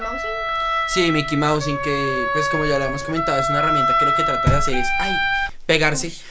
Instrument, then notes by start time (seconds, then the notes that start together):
oboe
0.00 E5
1.59 C#5
3.15 E5
4.72 G5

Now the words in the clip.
Mousing. Sí, Mickey Mousing, que pues como ya lo hemos comentado, es una herramienta que lo que trata de hacer es, ay, pegarse.